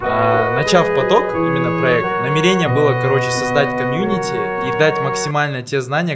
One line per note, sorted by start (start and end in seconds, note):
0.00 0.34 B3
0.00 0.65 F#4
0.00 2.01 B4
0.00 1.33 D#5
0.34 0.64 A#3
0.64 0.97 G#3
0.64 1.99 G#4
0.99 1.32 F#3
1.33 1.98 E3
1.33 2.65 C#5
1.98 2.65 F#3
1.98 5.31 F#4
1.98 2.67 A#4
2.65 3.32 B2
2.65 3.98 B4
2.65 3.99 D#5
3.35 4.00 B3
3.98 5.31 F#3
3.98 5.31 A#4
3.98 5.31 C#5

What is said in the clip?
А, начав поток, именно проект, намерение было, короче, создать комьюнити и дать максимально те знания,